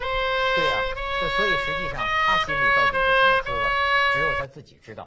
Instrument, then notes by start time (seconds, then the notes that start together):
oboe
0.00 C5
0.95 C#5
1.97 D#5
2.47 C#5
2.92 C5
3.45 C#5